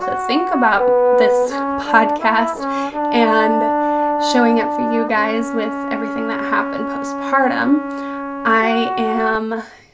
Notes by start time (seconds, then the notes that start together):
0.00 F#4
0.76 B3
1.49 C#4
1.85 D4
2.19 E4
2.56 C#4
2.92 D4
5.12 C#4
8.61 F#4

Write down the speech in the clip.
to think about this podcast and showing up for you guys with everything that happened postpartum, I am